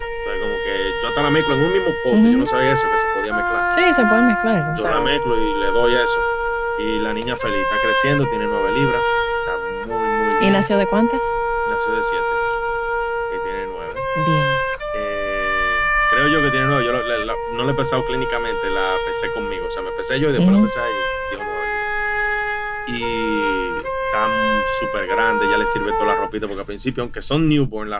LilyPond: \new Staff \with { instrumentName = "oboe" } { \time 4/4 \tempo 4 = 73 ais'2. a'4 | f'2 ais'2~ | ais'4 c''4 ais'2 | a'4 ais'2.~ |
ais'4 c''4 d''2~ | d''4 ais'2.~ | ais'4 c''4 gis'2 | ais'4 c''4. ais'4 a'8 | }